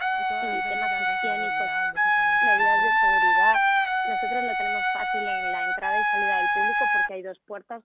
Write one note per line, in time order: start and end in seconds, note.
0.00 1.94 F#5
1.95 2.59 G#5
2.59 3.54 A5
3.54 3.86 G5
3.86 5.79 F#5
5.81 7.09 G#5